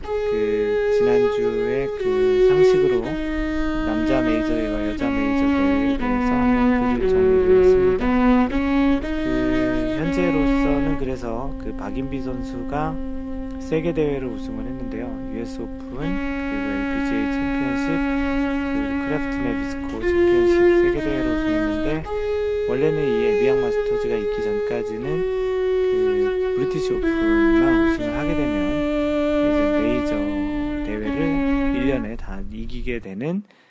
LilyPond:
\new Staff \with { instrumentName = "viola" } { \time 4/4 \tempo 4 = 60 gis'2 fis'4 dis'4~ | dis'4 cis'4 b4 fis4 | b8 cis'8 dis'4 cis'4 c'4~ | c'1 |
cis'1 | f'4 dis'4 gis'2~ | gis'4 fis'2 e'4 | d'2. cis'4 | }